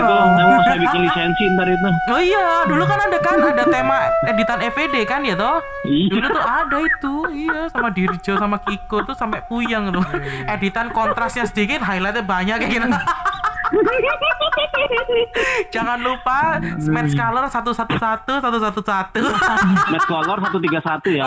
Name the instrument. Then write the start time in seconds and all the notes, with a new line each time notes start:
flute
0.00 F5
0.76 F#5
2.27 C#5
3.02 D5
3.76 E5
4.50 C#5
5.99 F#5